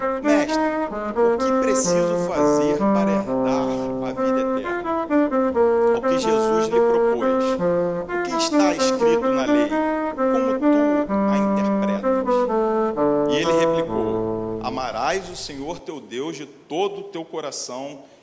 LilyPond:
\new Staff \with { instrumentName = "bassoon" } { \time 4/4 \tempo 4 = 130 c'8 d'8 dis'4 gis8 ais8 c'4 | f4 d4 g4 c4~ | c4 c'4 f'8 e'8 d'8 c'8 | ais4 c'8 a4 ais4 c'8~ |
c'8 f4 f'8 e'8 d'8 c'8 ais8 | c'8 d'8 dis'4 c'4 d'4 | g2 c'8 b8 a4 | d4 e4 a,2 | }